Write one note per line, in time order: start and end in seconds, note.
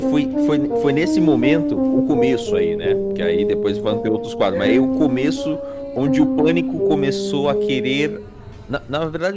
0.00 0.32 C4
0.32 0.68 D4
0.69 1.03 A#3
1.03 1.39 D#4
1.41 1.75 D4
1.75 2.11 C4
2.14 2.45 A#3
2.45 2.81 G#3
2.83 3.18 G3
3.18 3.89 G#3
3.89 4.60 A#3
4.63 5.34 C4
5.34 6.04 C#4
6.04 6.76 C4
6.77 7.46 G3
7.46 8.18 G#3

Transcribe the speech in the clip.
foi, foi, foi nesse momento, o começo aí, né? Que aí depois vão ter outros quadros. Mas aí o começo onde o pânico começou a querer. Na, na verdade,